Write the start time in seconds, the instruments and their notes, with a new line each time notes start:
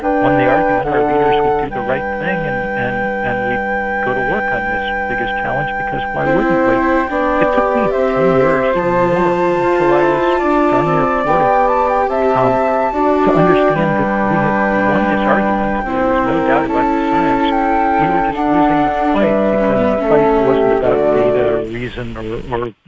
0.00 bassoon D4, viola D4, flute B4 G5
0.82 bassoon D3, flute A4 F#5
1.65 bassoon G3, flute B4 G5
6.23 bassoon C4, viola E4, flute C5
7.09 bassoon B3, viola D4, flute D5
7.52 viola G4
7.90 bassoon C4, flute C5 E5
8.73 bassoon F3, viola F4, flute A5
9.60 bassoon F4
9.98 bassoon E4
10.38 bassoon D4, flute D5
10.84 bassoon C4
11.26 bassoon B3, viola G4, flute G5
11.67 flute A5
11.88 flute G5
12.07 bassoon C4, flute E5 A5
12.92 bassoon D4, viola F#4, flute D5
13.36 flute G5
13.74 bassoon G3, viola D4, flute B4
15.83 bassoon C4, viola E4, flute C5
16.25 flute A#4
16.66 bassoon C#4, flute A4 A5
17.50 flute G5
18.32 viola D4, bassoon D4, flute F#5
19.15 bassoon G3, flute B4 E5
19.58 viola C#4
19.76 viola B3
19.98 bassoon A3, viola C#4, flute A4
20.40 flute G4
20.81 bassoon D3, viola A3, flute F#4 D5